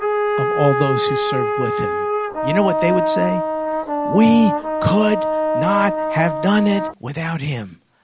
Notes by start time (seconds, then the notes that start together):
0.00 G#4
2.34 D#4
3.86 D4
4.63 D#4